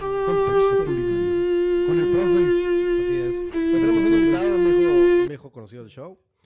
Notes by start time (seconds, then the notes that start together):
0.00 G4
0.85 F4
3.53 E4
4.39 F4